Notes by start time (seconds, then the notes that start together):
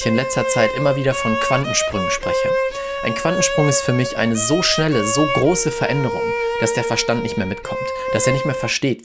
0.00 C5
1.10 C#5
1.64 D#5
1.92 C#5
2.21 C5
2.71 C#5
4.34 D#5
4.91 C#5
5.44 A#4
7.64 C5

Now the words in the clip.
ich in letzter Zeit immer wieder von Quantensprüngen spreche. Ein Quantensprung ist für mich eine so schnelle, so große Veränderung, dass der Verstand nicht mehr mitkommt, dass er nicht mehr versteht,